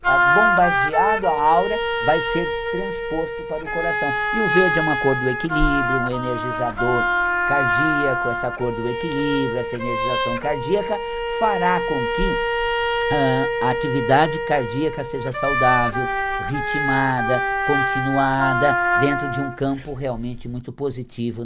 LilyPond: \new Staff \with { instrumentName = "oboe" } { \time 4/4 \tempo 4 = 98 f'4 g'8 a'8 ais'2~ | ais'2 gis'2~ | gis'4 f'4 dis'4 f'4~ | f'2 ais'2 |
c''4 ais'2.~ | ais'1~ | ais'4 d''4 g'4 gis'4 | g'2 f'2 | }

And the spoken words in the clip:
bombardeado a aura, vai ser transposto para o coração. E o verde é uma cor do equilíbrio, um energizador cardíaco, essa cor do equilíbrio, essa energização cardíaca fará com que Uh, a atividade cardíaca seja saudável, ritmada, continuada, dentro de um campo realmente muito positivo